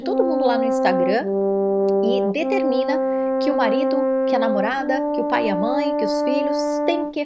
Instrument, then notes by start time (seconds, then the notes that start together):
horn
0.00 C4
1.19 G3
2.34 C4
4.77 D4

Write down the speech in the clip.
todo mundo lá no Instagram e determina que o marido, que a namorada, que o pai e a mãe, que os filhos têm que